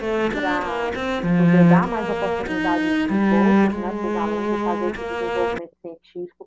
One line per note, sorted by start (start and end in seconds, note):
0.00 0.31 A3
0.33 0.62 D4
0.62 0.93 A#3
0.95 1.22 C4
1.22 1.83 F3
1.83 2.45 A#3
2.47 3.08 D#4
3.09 3.70 G3
3.70 4.94 G#3
4.95 5.56 A#3